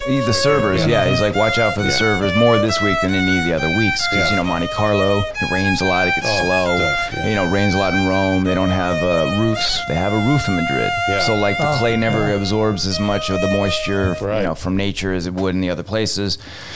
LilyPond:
\new Staff \with { instrumentName = "violin" } { \time 4/4 \tempo 4 = 135 cis''2 dis''4 f''4 | fis''4 d''4 e''4 fis''4 | g''4 f''4 dis''2 | gis''4 g''4 gis''4 f''4 |
g''2. dis''4~ | dis''4. f''16 fis''16 f''2~ | f''1~ | f''4 dis''2. | }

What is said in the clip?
He- The servers, yeah. He's like, watch out for the Yeah. servers more this week than any of the other weeks because Yeah. you know Monte Carlo, it rains a lot, it gets Oh, slow. yeah. You know, it rains a lot in Rome. They don't have uh, roofs. They have a roof in Madrid. Yeah. So like the Oh, clay never yeah. absorbs as much of the moisture, Right. you know, from nature as it would in the other places.